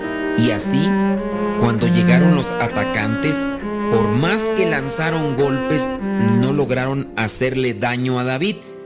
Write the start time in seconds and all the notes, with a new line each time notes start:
0.00 D#4
0.63 G3
1.18 G#3
1.81 F3
2.40 A#3
2.70 C4
2.99 C#4
3.61 G#3
4.19 A3
4.79 A#3
5.41 C4
5.99 G3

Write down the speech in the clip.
Y así, cuando llegaron los atacantes, por más que lanzaron golpes, no lograron hacerle daño a David,